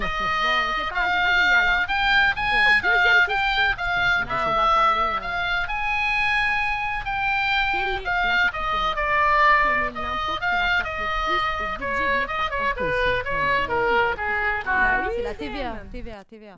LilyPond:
\new Staff \with { instrumentName = "oboe" } { \time 4/4 \tempo 4 = 127 dis''2 f''2 | g''4 gis''4 f''4 g''4 | f''4 e''2 f''4 | gis''2. g''4~ |
g''4 f''4 dis''4 d''4~ | d''4 dis''4 f''4 dis''4~ | dis''4 cis''4 dis''8 cis''8 b'4 | cis''4 ais'4 gis'4 fis'4 | }